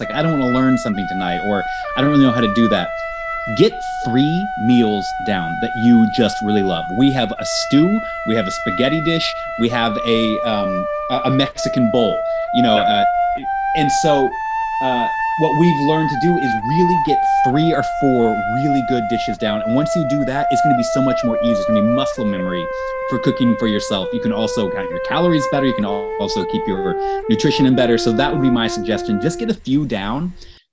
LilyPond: \new Staff \with { instrumentName = "flute" } { \time 4/4 \tempo 4 = 65 e''4 fis''4 d''4 e''4 | fis''1 | e''2~ e''8 d''4.~ | d''8 e''4 f''4 g''4 a''8~ |
a''4. g''8 a''8 g''8 f''4~ | f''4 e''4 f''8 e''8 d''4 | c''2 b'4 c''4 | a'4 g'8 a'8 f'2 | }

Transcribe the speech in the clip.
like I don't want to learn something tonight, or I don't really know how to do that. Get three meals down that you just really love. We have a stew, we have a spaghetti dish, we have a um, a Mexican bowl. You know, uh, and so uh, what we've learned to do is really get three or four really good dishes down. And once you do that, it's going to be so much more easy. It's going to be muscle memory for cooking for yourself. You can also count your calories better. You can also keep your nutrition in better. So that would be my suggestion. Just get a few down